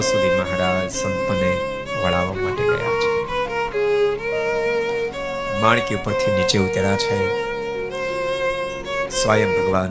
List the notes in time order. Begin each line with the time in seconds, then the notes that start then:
0.00 C5
0.44 C#5
0.93 C5
1.85 C#5
2.34 F#4
2.56 G#4
2.78 A#4
3.28 B4
3.48 A#4
3.72 G#4
4.18 A#4
5.12 C#5
6.07 C5
6.52 A#4
7.90 C5
8.85 C#5
9.12 C5
9.28 A#4